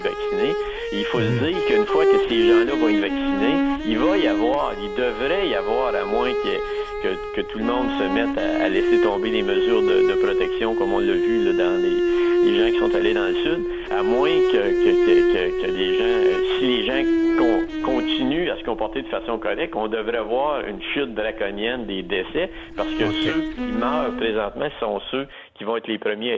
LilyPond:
\new Staff \with { instrumentName = "viola" } { \time 4/4 \tempo 4 = 79 gis'4 ais'4 gis'8 g'8 f'8 dis'8 | cis'4 dis'4 gis'2~ | gis'2 cis'4 dis'8 f'8 | fis'2 f'2~ |
f'2~ f'16 fis'4 f'8.~ | f'16 fis'2 e'4 dis'8.~ | dis'16 e'2.~ e'8.~ | e'2 dis'4 b4 | }